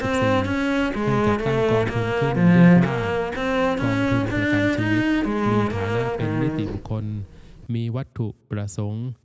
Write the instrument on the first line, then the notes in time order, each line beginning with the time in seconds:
cello
0.00 C4
0.45 C#4
0.94 G#3
1.39 A3
1.88 A#3
2.35 F3
2.84 A#3
3.35 C4
3.77 C#4
4.30 D4
4.77 D#4
5.24 G#3
5.71 A#3
6.19 D#3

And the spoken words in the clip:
84 ให้จัดตั้งกองทุนขึ้นเรียกว่า กองทุนประกันชีวิตมีฐานะเป็นนิติบุคคลมีวัตถุประสงค์